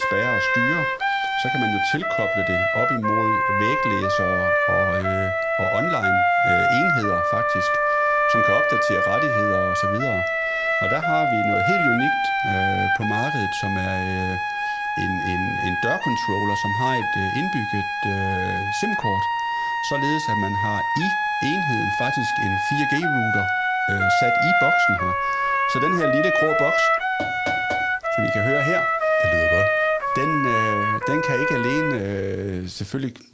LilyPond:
\new Staff \with { instrumentName = "trumpet" } { \time 4/4 \tempo 4 = 60 c''4 g''4 e''4 c''4 | d''4 e''4 f''4 d''4~ | d''2 e''4 f''4 | g''4 gis''2. |
ais''4 gis''2 ais''4~ | ais''4 gis''2 fis''4 | f''4 cis''4 dis''8 e''8 fis''4 | e''4 dis''4 cis''4 b'4 | }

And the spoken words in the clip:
spære og styre. Så kan man jo tilkoble det op imod væglæsere og, øh, og online øh, enheder faktisk, som kan opdatere rettigheder og så videre. Og der har vi noget helt unikt øh, på markedet, som er øh, en, en, en dørcontroller, som har et øh, indbygget øh, SIM-kort, således at man har i enheden faktisk en 4G-router øh, sat i boksen her. Så den her lille grå boks, som vi kan høre her, det lyder godt. Den, øh, den kan ikke alene øh, selvfølgelig